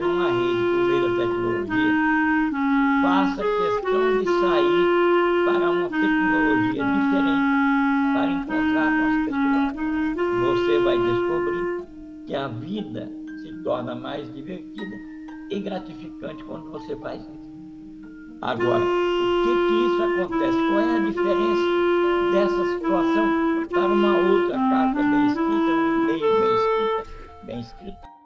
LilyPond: \new Staff \with { instrumentName = "clarinet" } { \time 4/4 \tempo 4 = 71 f'2 dis'4 cis'4 | gis'8 fis'8 f'2 dis'4 | cis'2 dis'4 cis'8 dis'8 | f'2 dis'2~ |
dis'1~ | dis'2 f'2 | e'4 f'2 e'4 | f'4 c'8 d'8 e'4 a'4 | }